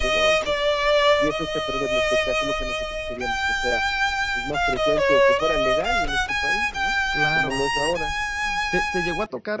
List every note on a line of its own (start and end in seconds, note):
0.00 0.42 D#5
0.45 1.30 D5
1.30 3.17 D#5
3.19 4.52 G5
4.53 4.75 F5
4.75 4.97 D#5
4.97 5.39 C#5
5.39 5.83 D#5
5.84 6.06 F5
6.07 6.28 F#5
6.28 6.72 G#5
6.74 7.50 G5
7.50 7.94 A#5
7.95 9.26 G#5